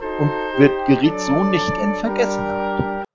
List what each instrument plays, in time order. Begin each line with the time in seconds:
0.00 bassoon D#4, horn F#4, flute A4, oboe C5
0.52 flute G4, horn G4
1.01 bassoon F#3, horn D4, flute A4, oboe D5
2.03 bassoon G3, flute G4, oboe A#4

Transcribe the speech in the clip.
und wird geriet so nicht in Vergessenheit.